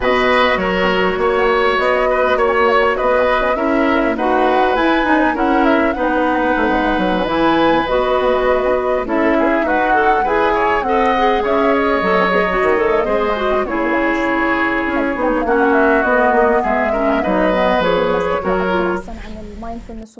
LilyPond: <<
  \new Staff \with { instrumentName = "flute" } { \time 4/4 \tempo 4 = 101 dis''4 cis''2 dis''4 | cis''4 dis''4 e''4 fis''4 | gis''4 fis''8 e''8 fis''2~ | fis''16 gis''4 dis''2 e''8.~ |
e''16 fis''4 gis''4 fis''4 e''8 dis''16~ | dis''2. cis''4~ | cis''2 fis''8 e''8 dis''4 | e''4 dis''4 cis''2 | }
  \new Staff \with { instrumentName = "oboe" } { \time 4/4 b'4 ais'4 cis''4. b'8 | cis''4 b'4 ais'4 b'4~ | b'4 ais'4 b'2~ | b'2.~ b'16 a'8 gis'16~ |
gis'16 fis'4 b'8 cis''8 dis''4 cis''8.~ | cis''2 c''4 gis'4~ | gis'2 fis'2 | gis'8 ais'8 b'2 ais'4 | }
  \new Staff \with { instrumentName = "clarinet" } { \time 4/4 fis'1~ | fis'2 e'4 fis'4 | e'8 dis'8 e'4 dis'2~ | dis'16 e'4 fis'2 e'8.~ |
e'16 b'8 a'8 gis'4 a'8 gis'4~ gis'16~ | gis'16 a'8 gis'16 fis'8 a'8 gis'8 fis'8 e'4~ | e'4. dis'8 cis'4 b4~ | b8 cis'8 dis'8 b8 gis'4 fis'8 f'8 | }
  \new Staff \with { instrumentName = "bassoon" } { \time 4/4 b,4 fis4 ais4 b4 | ais4 b4 cis'4 dis'4 | e'8 dis'8 cis'4 b4 a16 gis8 fis16~ | fis16 e4 b2 cis'8.~ |
cis'16 dis'4 e'4 c'4 cis'8.~ | cis'16 fis4 dis8. gis4 cis4~ | cis4 cis'8 b8 ais4 b8 ais8 | gis4 fis4 f4 fis4 | }
>>